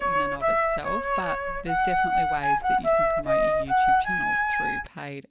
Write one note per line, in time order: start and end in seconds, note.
0.00 0.40 C#5
0.40 0.81 E5
0.83 1.64 C#5
1.65 2.40 F#5
2.40 2.61 G#5
2.62 2.82 F#5
2.83 3.24 E5
3.25 3.65 D#5
3.67 4.04 F#5
4.04 4.85 G#5